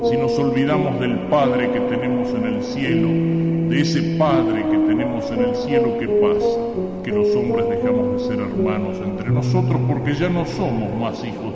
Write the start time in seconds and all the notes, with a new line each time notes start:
0.00 A#3
0.70 F#3
1.40 B3
2.85 E3
4.28 E4
4.60 D#4
4.97 C#4
5.35 B3
5.69 A#3
6.06 G#3
6.40 A#3
6.74 F#3
7.09 G#3
7.48 A#3
7.80 B3
8.55 F#3
9.27 B2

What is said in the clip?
Si nos olvidamos del Padre que tenemos en el cielo, de ese Padre que tenemos en el cielo, ¿qué pasa? Que los hombres dejamos de ser hermanos entre nosotros porque ya no somos más hijos